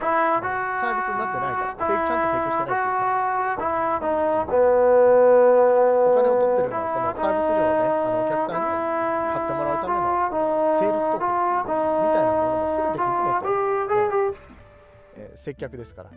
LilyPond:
\new Staff \with { instrumentName = "trombone" } { \time 4/4 \tempo 4 = 134 e'4 fis'2. | e'2 fis'2 | e'4 dis'4 b2~ | b2. e'4 |
dis'2. e'4~ | e'2 f'4 dis'4~ | dis'4 f'4 dis'2~ | dis'4 f'4 g'4 gis'8 g'8 | }